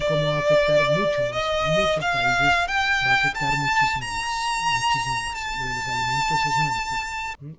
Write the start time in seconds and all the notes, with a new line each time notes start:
0.00 D5
1.32 D#5
2.01 F5
2.67 G5
3.34 A5
4.01 A#5
5.35 A5